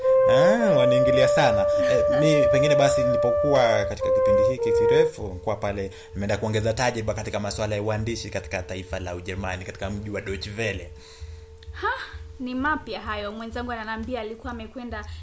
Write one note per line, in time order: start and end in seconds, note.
0.00 0.57 C5
0.59 3.98 D5
3.99 4.55 C5
4.57 5.12 A#4
5.12 13.33 A4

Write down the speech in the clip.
Ah, waniingilia sana. Eh, mi pengine basi nilipokuwa katika kipindi hiki kirefu kwa pale nimeenda kuongeza tajriba katika masuala ya uandishi katika taifa la ujerumani katika mji wa Deutsche Welle. Ha ni mapya hayo. Mwenzangu ananiambia alikuwa amekwenda